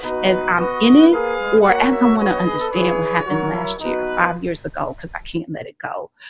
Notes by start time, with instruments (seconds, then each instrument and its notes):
0.00 bassoon B2, trombone D#4, saxophone F#4, oboe B4
0.54 bassoon B3, trombone F#4, saxophone B4, oboe D#5
1.11 bassoon A#3, trombone G#4, oboe F5
1.40 bassoon G#3
1.61 bassoon A#3, trombone F#4, saxophone C#5, oboe F#5
1.91 oboe E5
2.17 bassoon B3, oboe D#5
2.44 trombone G#4, saxophone B4
2.59 trombone A4
2.71 bassoon E3, trombone G#4, oboe C#5
3.25 bassoon F#3, trombone F#4, saxophone A#4
3.53 trombone E4
3.78 bassoon B2, trombone D#4, saxophone F#4, oboe B4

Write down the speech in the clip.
as I'm in it or as I want to understand what happened last year, five years ago, because I can't let it go.